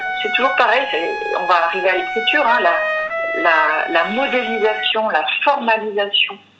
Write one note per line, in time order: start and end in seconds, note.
0.00 0.61 F#5
0.65 1.87 G#5
1.87 2.47 F#5
2.47 3.08 D#5
3.09 3.69 E5
3.69 4.92 F#5